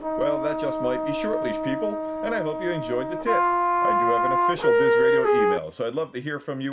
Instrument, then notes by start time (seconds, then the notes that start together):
trombone
0.00 D#4
3.25 F4
4.62 A#4
5.24 G#4